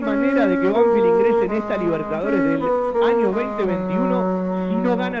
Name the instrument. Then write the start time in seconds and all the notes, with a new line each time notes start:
bassoon
0.00 C#4
0.73 A#3
1.46 G#3
2.23 C#4
2.59 B3
2.93 A#3
3.30 G#3
3.66 F#3